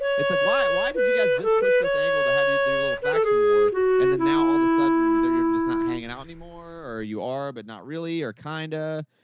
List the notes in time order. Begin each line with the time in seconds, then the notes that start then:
0.00 C#5
0.94 B4
1.42 A4
1.61 B4
1.83 C#5
3.02 B4
3.13 A4
3.24 G#4
3.72 F#4
4.17 E4